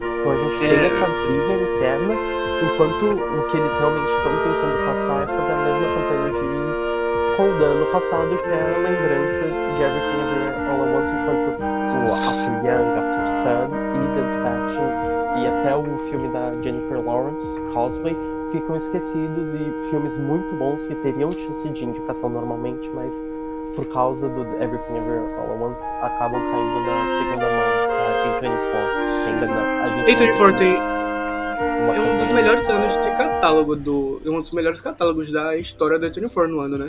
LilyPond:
<<
  \new Staff \with { instrumentName = "flute" } { \time 4/4 \tempo 4 = 57 d''2 c''4 d''4 | dis''4 f''8 dis''8 d''4 c''4~ | c''4 f''2 g''4 | f''4 dis''4 f''4 g''4~ |
g''1~ | g''1~ | g''8 gis''8 ais''4 f''4 g''4~ | g''4 f''2 g''4 | }
  \new Staff \with { instrumentName = "oboe" } { \time 4/4 ais'2 c''4 ais'4~ | ais'4 c''4 ais'2 | a'4 c''4 ais'2~ | ais'1~ |
ais'1~ | ais'1~ | ais'4. c''8 d''8 c''8 ais'4 | c''2 ais'2 | }
  \new Staff \with { instrumentName = "clarinet" } { \time 4/4 f'1 | g'4 f'2 g'4 | f'4. dis'8 d'4 dis'4 | d'4 dis'4. d'8 dis'4~ |
dis'1~ | dis'1~ | dis'4 f'4 ais'8 gis'8 g'8 f'8 | dis'2 d'4 ais4 | }
  \new Staff \with { instrumentName = "bassoon" } { \time 4/4 ais,4 ais4 a4 ais4 | a8 g8 a4 ais4 dis4 | f4 a4 ais4 g4 | ais8 gis8 g4 ais4 dis4~ |
dis1~ | dis2. dis'4~ | dis'4 d'8 c'8 ais4 dis'8 d'8 | c'8 ais8 gis4 ais4 dis4 | }
>>